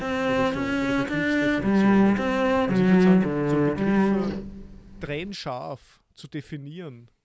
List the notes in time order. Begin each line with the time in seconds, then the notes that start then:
0.00 C4
0.53 C#4
1.08 D4
1.62 G3
2.17 C4
2.68 F#3
3.24 D3
3.75 G3